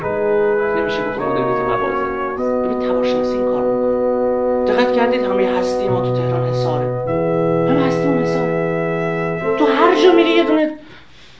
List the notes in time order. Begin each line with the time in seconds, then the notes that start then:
0.00 G#3 D#4 G#4 B4
0.58 E4
1.17 A#3 D#4 F#4 C#5
1.77 C#4
2.36 B3 D#5
5.87 B2
7.05 E3 G#4 E5
9.40 A3 C4 A4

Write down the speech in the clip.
نمیشه گفت مدرنیته وبا زده است. ببین تبارشناسی این کار می‌کنه. دقت کردید؟ همه هستی ما تو تهران حساره همه هستیمون حساره تو هر جا میری یه دونه